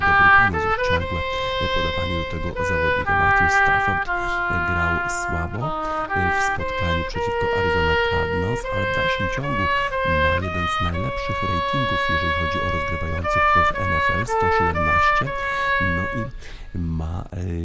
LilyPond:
\new Staff \with { instrumentName = "oboe" } { \time 4/4 \tempo 4 = 118 g'4 a'8 b'8 c''2~ | c''4 b'4 g'2 | f'2. dis'4 | g'4 c''4 ais'2~ |
ais'4 c''4. cis''4 c''8~ | c''8 dis''4 cis''2~ cis''8~ | cis''2 d''4 cis''4 | a'4 d''4 cis''2 | }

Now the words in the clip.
dobry pomysł. Ciągłe podawanie do tego zawodnika. Matthew Stafford grał słabo w spotkaniu przeciwko Arizona Cardinals, ale w dalszym ciągu ma jeden z najlepszych ratingów, jeżeli chodzi o rozgrywających w NFL, 117. No i ma, e,